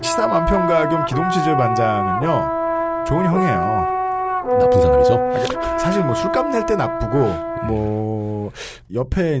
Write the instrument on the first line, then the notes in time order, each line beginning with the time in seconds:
trombone
0.00 E4
1.11 F#4
2.22 E4
3.35 F#4
4.43 B3
5.53 E4